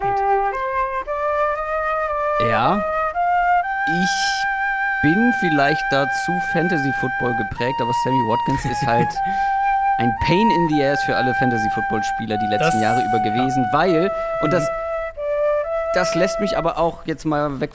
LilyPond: \new Staff \with { instrumentName = "flute" } { \time 4/4 \tempo 4 = 115 g'4 c''4 d''4 dis''4 | d''4 dis''4 f''4 g''4~ | g''1~ | g''2~ g''8 ais''4.~ |
ais''8 gis''4 g''2 ais''8~ | ais''8 g''2. fis''8~ | fis''2~ fis''8 e''4.~ | e''4 d''4 e''2 | }